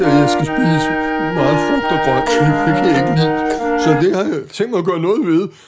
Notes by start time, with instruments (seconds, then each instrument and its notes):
0.00 bassoon D4, clarinet F4, oboe A#4, flute F5
0.43 bassoon D#4, clarinet D#4, flute G5
1.32 bassoon D4, clarinet F4, flute G#5
1.82 bassoon D#4, clarinet D#4, flute G5
2.25 bassoon A#3, clarinet D4, flute F5
2.46 bassoon G#3
2.68 bassoon F#3
2.93 bassoon F3
3.15 bassoon D#3, clarinet D#4, flute F#5
3.58 bassoon A#3, clarinet D4, flute F5
3.81 oboe G#4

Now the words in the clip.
at jeg skal spise meget frugt og grønt. Det, det kan jeg ikke lide. Så det har jeg tænkt mig at gøre noget ved.